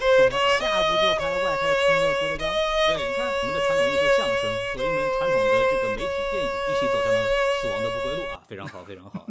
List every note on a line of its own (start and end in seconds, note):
0.00 0.30 C5
0.30 0.60 C#5
0.60 1.18 D#5
1.18 2.38 C#5
2.39 2.97 D#5
2.97 4.77 C#5
4.77 5.97 C5
5.98 8.35 C#5